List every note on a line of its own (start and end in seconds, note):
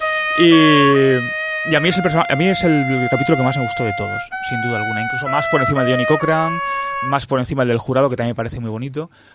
0.00 0.48 D#5
0.50 0.93 C#5
0.93 1.88 D#5
1.89 4.27 F5
4.31 5.25 F#5
5.25 5.73 E5
5.74 6.19 D#5
6.19 7.14 C#5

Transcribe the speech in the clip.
Y y a mí es el a mí es el, capítulo que más me gustó de todos, sin duda alguna. Incluso más por encima de Johnny Cochran, más por encima del jurado, que también me parece muy bonito.